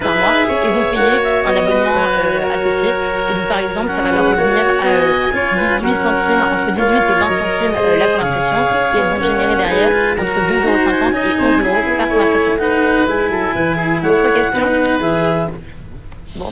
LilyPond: <<
  \new Staff \with { instrumentName = "clarinet" } { \time 4/4 \tempo 4 = 124 e''2 fis''8 e''8 dis''4 | cis''1 | fis''2 gis''2 | fis''2 f''4 dis''4~ |
dis''4 f''2 fis''4 | gis''4 ais''4. gis''4.~ | gis''2 fis''4 gis''4~ | gis''4 fis''2 e''4 | }
  \new Staff \with { instrumentName = "oboe" } { \time 4/4 b'4 cis''2~ cis''8 b'8~ | b'4 ais'2.~ | ais'8 b'8 cis''4 dis''4 cis''8 b'8 | ais'2 cis''2 |
c''4 cis''2. | b'4 ais'4 c''4 dis''8 c''8 | gis'4 cis''4 b'4. a'8 | b'8 gis'8 cis''4 b'2 | }
  \new Staff \with { instrumentName = "cello" } { \time 4/4 gis'2 fis'2~ | fis'1 | cis'4 fis'2 f'4 | cis'2 f'4 ais'4 |
gis'2. cis'4 | dis'8 f'8 fis'2 dis'4 | e'2 dis'4 e'4~ | e'2 dis'4 gis'4 | }
  \new Staff \with { instrumentName = "tuba" } { \time 4/4 e'8 dis'8 cis'8 b8 ais4 b4 | fis1~ | fis8 gis8 ais4 b4 cis'4 | fis2 ais4 fis4 |
gis4 cis4 cis'8 b8 ais4 | gis4 fis4 dis'4 cis'8 c'8 | cis'8 b8 a2 gis8 fis8 | e4 a4 b4 e4 | }
>>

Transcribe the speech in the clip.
par mois, et vont payer un abonnement associé. Et donc, par exemple, ça va leur revenir à 18 centimes, entre 18 et 20 centimes la conversation, et elles vont générer derrière entre 2,50 euros et 11 euros par conversation. D'autres questions? Bon,